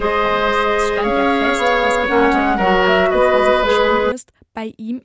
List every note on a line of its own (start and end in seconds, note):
0.00 1.02 G#3
0.00 2.05 G#4
0.00 1.02 C5
0.00 1.03 D#5
1.02 1.57 C#4
1.02 2.56 C#5
1.02 2.06 F5
1.57 2.09 B3
2.07 2.32 A#3
2.07 2.59 C#4
2.07 2.84 F#5
2.32 2.58 G#3
2.56 3.09 F#3
2.56 3.64 F#4
2.56 3.08 A#4
2.86 3.11 E5
3.10 3.62 B3
3.10 4.12 B4
3.10 3.62 D#5
3.62 4.12 G#3
3.62 4.12 G#4
3.62 4.12 B4